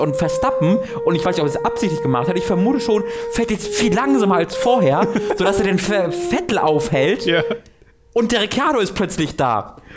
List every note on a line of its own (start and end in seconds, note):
0.00 0.88 C5
0.88 3.56 A#4
3.59 4.01 G#4
4.01 4.46 G4
4.49 4.94 C5
4.94 5.15 A#4
5.15 5.36 G#4
5.36 5.80 G4
5.82 6.49 F4
6.51 6.92 A#4
6.92 7.14 A4
7.17 7.62 A#4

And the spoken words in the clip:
Und Verstappen, und ich weiß nicht, ob er es absichtlich gemacht hat, ich vermute schon, fährt jetzt viel langsamer als vorher, sodass er den Vettel aufhält. Ja. Und der Ricciardo ist plötzlich da.